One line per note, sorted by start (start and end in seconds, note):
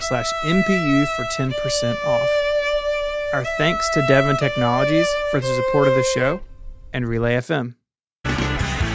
0.00 1.48 E5
1.50 3.43 D5
3.43 4.41 E5
4.41 5.39 D5
5.41 6.39 C5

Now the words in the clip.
slash MPU for 10% off. Our thanks to Devon Technologies for the support of the show and Relay FM.